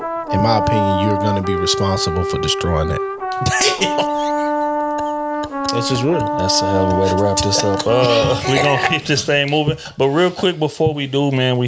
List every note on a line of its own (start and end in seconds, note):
0.00 0.26 E4
0.26 1.43 D4
1.43 3.18 G4
3.20 3.78 F#4
3.80 5.49 D4
5.49 6.07 C#4
6.11 7.85 D4
7.85 8.43 C#4
8.43 9.02 F#4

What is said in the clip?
in my opinion, you're gonna be responsible for destroying that. Damn. That's just real. That's a hell of a way to wrap this up. Uh, we gonna keep this thing moving, but real quick before we do, man, we